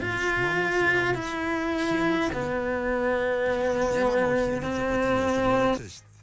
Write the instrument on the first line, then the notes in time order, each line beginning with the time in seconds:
cello
0.00 F4
1.14 E4
2.32 B3
4.62 C4